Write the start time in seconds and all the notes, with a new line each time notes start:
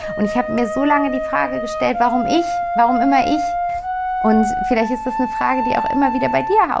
0.00 D#5
1.92 F5
3.80 F#5
4.76 A5